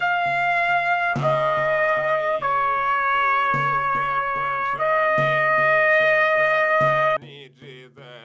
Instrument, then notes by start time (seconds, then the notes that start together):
trumpet
0.00 F5
1.22 D#5
2.41 C#5
4.78 D#5